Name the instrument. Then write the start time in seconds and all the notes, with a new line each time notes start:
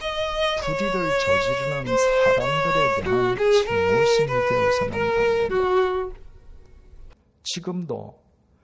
violin
0.00 D#5
0.61 C#5
1.86 C5
2.40 C#5
3.05 F#4
3.37 G#4
3.66 A#4
4.27 B4
4.92 A#4
5.49 F#4